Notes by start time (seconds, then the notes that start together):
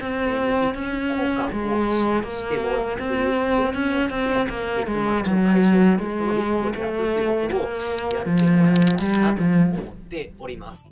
0.00 C4
0.74 C#4
1.52 G#3
2.23 A#3
2.98 C4
3.73 C#4
4.09 C4
4.49 A#3
4.86 G#3
5.26 F#3
5.98 G#3
6.75 A3
7.51 A#3
8.25 F3
8.99 G3
9.39 F3